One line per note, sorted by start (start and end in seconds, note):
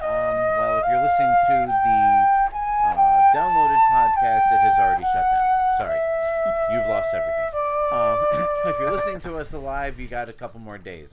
0.00 0.82 D#5
0.82 1.66 F5
1.66 2.49 G5
2.52 2.94 G#5
2.96 3.34 G5
3.34 4.16 A5
4.16 4.99 G5
5.00 5.83 F#5
5.86 7.52 E5
7.52 9.19 D5